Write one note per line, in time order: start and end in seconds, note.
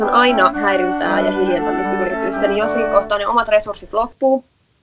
0.00 0.26 B3
0.00 0.26 D4
0.00 0.52 G5
0.26 0.51 A3
0.26 0.51 C#4
0.26 0.52 E4
0.51 2.06 D4
0.51 1.03 D4
0.51 1.03 F#4
0.51 1.04 F#5
1.03 1.55 G3
1.03 1.55 B4
1.03 1.30 E5
1.32 1.45 F#5
1.45 1.56 G5
1.55 1.81 A3
1.55 2.31 A4
1.55 2.07 F#5
1.82 2.07 G3
2.07 2.33 A3
2.07 2.59 C#4
2.07 2.59 E5
2.31 2.59 G2
2.31 2.57 G4
2.58 3.11 D3
2.58 3.12 A3
2.58 3.10 F#4
2.58 3.11 D5